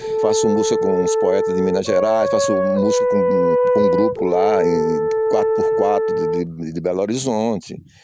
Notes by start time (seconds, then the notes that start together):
0.00 A4
1.85 C#5
2.76 B4
4.16 A4